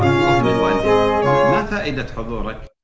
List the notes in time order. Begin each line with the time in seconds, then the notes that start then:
0.00 C#3 C#4 F4 F5
0.41 F#3 A#4 D#5
0.82 G#3 C4 G#4
1.21 C#3 F4 C#5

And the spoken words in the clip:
وأهمل والدي ما فائدة حضورك؟